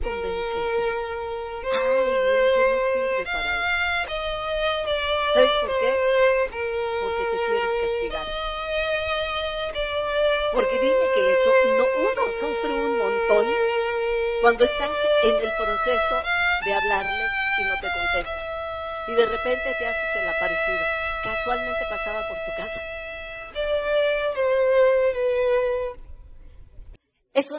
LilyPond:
\new Staff \with { instrumentName = "violin" } { \time 4/4 \tempo 4 = 74 ais'2 c''2 | f''4 dis''4 d''4 c''4 | ais'2 dis''2 | d''4 c''2 ais'4~ |
ais'2 d''4 e''4 | f''8 a''8 g''4 f''8 e''4.~ | e''1~ | e''4 d''4 c''4 b'4 | }